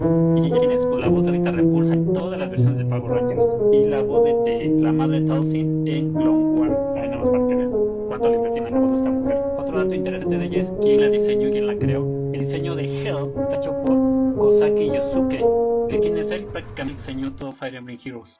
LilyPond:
\new Staff \with { instrumentName = "tuba" } { \time 4/4 \tempo 4 = 117 e4 b4 f4 e4 | fis4 b,4 b8 ais8 gis4 | ais4 dis2. | dis'4 cis'4 b4 gis4 |
ais4 c'4 cis'4 fis4 | f8 fis8 gis2 cis4~ | cis2 cis'4 c'4 | gis4 cis'8 c'8 ais4 gis4 | }